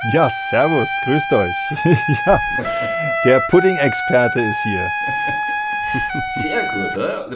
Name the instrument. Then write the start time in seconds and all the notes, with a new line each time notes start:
trumpet
0.00 G5
1.75 G#5
2.63 E5
3.51 F#5
4.36 G#5
6.09 F#5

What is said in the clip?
Ja, servus, grüßt euch. ja, der Pudding-Experte ist hier. Sehr gut, oder?